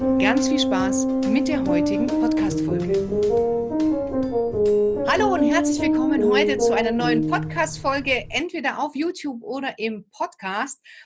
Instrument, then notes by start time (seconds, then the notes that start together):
tuba
0.00 C4
1.66 D4
2.08 D#4
2.47 D#3
2.69 F3
2.87 G3
3.10 G#3
3.29 A#3
3.70 D#4
3.90 C#4
4.11 C4
4.32 A#3
4.52 G#3
4.96 C#4
5.16 C4
5.35 D4
5.78 D#4
6.16 G#3
6.58 A#3
6.99 D#3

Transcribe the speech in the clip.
Ganz viel Spaß mit der heutigen Podcast-Folge. Hallo und herzlich willkommen heute zu einer neuen Podcast-Folge, entweder auf YouTube oder im Podcast.